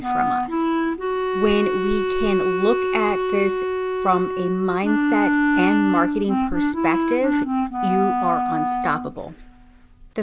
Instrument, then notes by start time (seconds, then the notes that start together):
clarinet
0.00 B3
0.48 E4
0.97 F#4
4.82 D4
6.25 C4
6.50 D4
6.73 E4
7.20 D4
7.44 C4
7.69 B3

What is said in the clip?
from us. When we can look at this from a mindset and marketing perspective, you are unstoppable. The